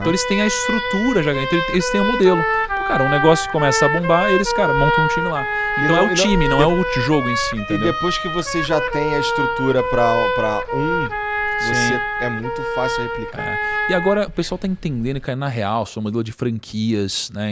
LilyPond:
\new Staff \with { instrumentName = "oboe" } { \time 4/4 \tempo 4 = 135 b'2. c''4 | b'4 a'4 g'2 | a'4 c''4 ais'2 | gis'2 ais'4 b'4 |
cis''4 dis''2 cis''8 b'8 | ais'2 b'2 | ais'4 gis'2. | ais'2 gis'2 | }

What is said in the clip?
Então eles têm a estrutura já, então eles têm o modelo. Então, cara, um negócio começa a bombar, eles, cara, montam um time lá. E Então não- é o e não- time, não de- é o jogo em si, E entendeu? depois que você já tem a estrutura pra, pra um, você Sim. é muito fácil replicar. É. E agora o pessoal tá entendendo que é na real, são modelo de franquias, né?